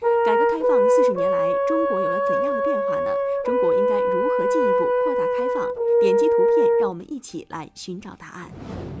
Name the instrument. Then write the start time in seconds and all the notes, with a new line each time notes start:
horn
0.02 A#4
0.60 B4
1.15 C#5
3.45 B4
5.76 A#4